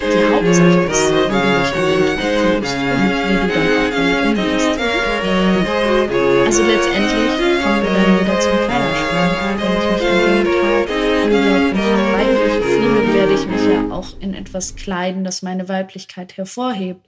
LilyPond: <<
  \new Staff \with { instrumentName = "violin" } { \time 4/4 \tempo 4 = 138 c''4 cis''4 dis''4 f''4 | fis''2 f''2 | fis''4 f''4 dis''4 f''4 | dis''2 cis''4 fis''4~ |
fis''4 f''4 dis''2 | f''2 dis''4 f''4 | cis''4 dis''4 f''4 dis''8 cis''8 | c''4 ais'2 gis'4 | }
  \new Staff \with { instrumentName = "violin" } { \time 4/4 gis'2 ais'8 c''8 cis''4~ | cis''4 c''4 gis'2~ | gis'2. cis''4~ | cis''4 c''4 gis'4 cis''4 |
dis''4. cis''4. c''4 | cis''2 c''2 | ais'4 gis'2 ais'4~ | ais'8 gis'4. g'4 dis'4 | }
  \new Staff \with { instrumentName = "viola" } { \time 4/4 dis'4 f'4 fis'4 gis'4 | fis'4 dis'4 cis'2 | dis'4 cis'4 dis'4 ais'4~ | ais'4 gis'8 fis'8 f'2 |
dis'4 f'8 gis'8 ais'4 gis'4~ | gis'2. f'4~ | f'4 dis'4 cis'4 ais4 | c'8 dis'8 f'8 ais8 dis'8 cis'8 c'4 | }
  \new Staff \with { instrumentName = "cello" } { \time 4/4 gis4 f4 dis4 cis4 | dis4 gis4 cis4 cis'4 | c'4 cis'4 c'4 ais8 gis8 | fis4 gis4 cis4 ais4 |
c'4 cis'4 fis4 gis4 | cis8 dis8 f8 g8 gis4 a4 | ais4 c'4 cis'4 g4 | gis4 cis4 dis4 gis,4 | }
>>